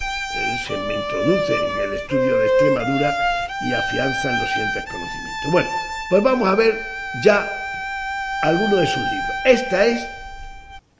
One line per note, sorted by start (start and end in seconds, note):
0.00 0.65 G5
0.68 2.08 D5
2.09 2.79 C5
2.79 3.48 F5
3.48 4.86 G5
4.86 6.25 A5
6.26 10.79 G5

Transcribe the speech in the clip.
él se me introduce en el estudio de Extremadura y afianza en los siguientes conocimientos. Bueno, pues vamos a ver ya algunos de sus libros. Esta es,